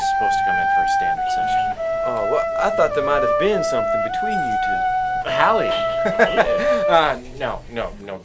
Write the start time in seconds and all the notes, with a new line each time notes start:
0.00 G5
1.15 F#5
1.76 E5
2.89 D5
3.50 E5
4.08 F#5
5.25 E5
6.43 D5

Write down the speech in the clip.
supposed to come in for a standard session. Oh, well, I thought there might have been something between you two. Hallie? uh, no, no, no,